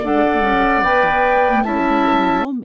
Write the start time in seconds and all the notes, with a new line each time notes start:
0.00 D4 A4 D5 F#5
0.42 C#4
0.82 B3 B4 G5
1.63 C#4 E4 E5 A5